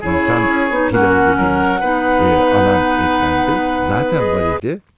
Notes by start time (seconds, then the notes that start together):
0.00 C#3 E4 G#4 C#5
0.47 C#4
0.69 B3 D#4
0.90 A#3 C#4 F#4 F#5
1.36 F#3 A#4
1.80 B3 D#4 B4
4.14 G#4 D#5